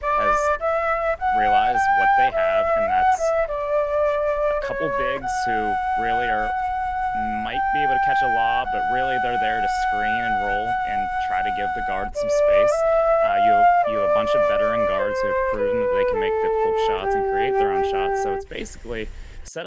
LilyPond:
\new Staff \with { instrumentName = "flute" } { \time 4/4 \tempo 4 = 104 d''4 e''4 fis''4 g''4 | e''4 fis''8 e''8 d''2 | cis''4 fis''2.~ | fis''4 g''2 fis''4~ |
fis''1~ | fis''4 d''4 e''4 f''4 | d''2 c''4 b'4 | a'4. g'2~ g'8 | }